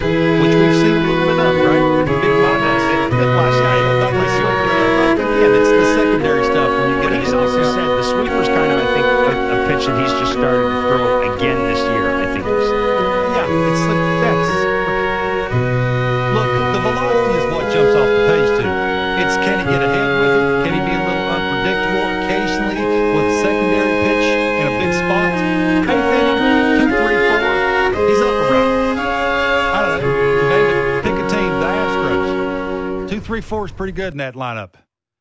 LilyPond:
<<
  \new Staff \with { instrumentName = "oboe" } { \time 4/4 \tempo 4 = 58 b'2 cis''4 dis''4 | cis''4 b'4 cis''4 dis''4 | fis''4. e''8 dis''4 cis''4 | dis''4 cis''2 dis''4~ |
dis''4 f''4 fis''4 f''4 | fis''2 gis''2~ | gis''4 fis''4 f''4 dis''4 | f''4 cis''4 ais'2 | }
  \new Staff \with { instrumentName = "violin" } { \time 4/4 gis'4 fis'4 gis'8 ais'8 b'4 | ais'4 gis'4 fis'2~ | fis'1 | b'2 ais'4 b'4~ |
b'2 ais'4 gis'4 | ais'2 c''2~ | c''4 ais'4 gis'8 ais'8 c''4 | cis''4 gis'4 fis'2 | }
  \new Staff \with { instrumentName = "cello" } { \time 4/4 e'4 b4 e'4 fis'4~ | fis'8 e'8 dis'4 cis'4 b4 | cis'8 b8 cis'4 b4 cis'4 | b4 gis'4 fis'2~ |
fis'4 gis'4 cis'2~ | cis'4 dis'2. | f'8 dis'8 cis'8 dis'8 f'8 fis'8 gis'4~ | gis'4 f'4 cis'2 | }
  \new Staff \with { instrumentName = "tuba" } { \time 4/4 e4. dis8 cis4 b,4 | fis4 gis4 ais4 b4 | ais2 b4 ais4 | gis8 fis8 e4 fis4 b,4 |
b8 ais8 gis4 fis4 cis4 | fis2 gis2 | f4 ais8 c'8 cis'4 gis8 c'8 | cis'4 cis4 fis2 | }
>>